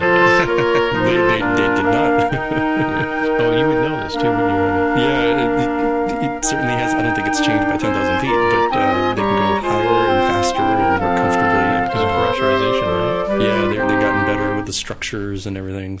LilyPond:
<<
  \new Staff \with { instrumentName = "flute" } { \time 4/4 \tempo 4 = 131 c''4 cis''4 c''4 ais'4 | f''4 g''2.~ | g''4 f''2.~ | f''2 g''2~ |
g''4 gis''4 ais''4 g''8 gis''8 | ais''4 gis''4 g''8 f''8 g''4 | f''2. e''8 d''8~ | d''2 c''2 | }
  \new Staff \with { instrumentName = "oboe" } { \time 4/4 a'4 ais'4. a'8 f'4 | ais'1~ | ais'1~ | ais'1~ |
ais'4 c''4 d''4 dis''4 | cis''4 c''2~ c''8 ais'8 | a'2 c''2~ | c''4 b'4 g'2 | }
  \new Staff \with { instrumentName = "clarinet" } { \time 4/4 f'2 dis'8 f'8 d'4~ | d'4 dis'2.~ | dis'4 d'2.~ | d'2 dis'2~ |
dis'2 f'4 dis'8 f'8 | g'4 f'2 e'4 | c'2 a'4 g'4 | a'4 g'8 f'8 dis'2 | }
  \new Staff \with { instrumentName = "bassoon" } { \time 4/4 f4 ais4 f4 ais,4 | ais4 dis'2 dis4~ | dis4 ais2.~ | ais2 dis'2 |
d'4 c'4 ais4 c'4 | g4 gis8 ais8 c'4 c4 | f2 a8 b8 c'4 | f4 g4 c2 | }
>>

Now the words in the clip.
I guess they they, yeah. they did not. yeah. Oh, you would know this too, wouldn't you, Jaime? Yeah, it, it, certainly has. I don't think it's changed by ten thousand feet, but uh, they can go higher and faster and more comfortably right, because um, of pressurization, right? Yeah, they they've gotten better with the structures and everything.